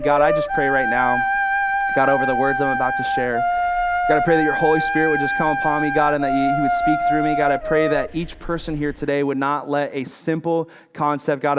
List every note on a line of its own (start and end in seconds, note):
0.00 0.47 D5
0.47 3.31 G5
3.31 4.26 F5
4.26 6.16 G5
6.18 7.60 F5
7.60 8.08 D#5